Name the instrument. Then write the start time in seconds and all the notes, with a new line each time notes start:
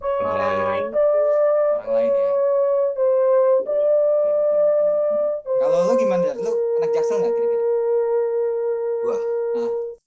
horn
0.01 C#5
0.92 D5
1.84 C#5
2.95 C5
3.66 D5
5.45 C5
6.35 A#4